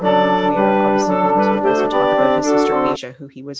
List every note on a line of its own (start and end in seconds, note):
0.00 0.54 F#3
0.00 2.70 D4
0.00 0.53 A4
0.00 0.53 D5
0.53 1.06 G3
0.53 1.07 G4
0.53 1.07 B4
1.06 1.33 F#3
1.06 1.34 A4
1.06 1.60 A4
1.34 1.61 G3
1.34 1.63 B4
1.60 1.89 A3
1.60 1.73 G4
1.60 1.89 C5
1.74 1.88 F#4
1.88 2.16 B3
1.88 2.42 G4
1.88 2.43 D5
2.16 2.41 C4
2.41 2.68 D4
2.41 2.96 F#4
2.41 2.96 A4
2.69 2.96 D3
2.69 2.96 C4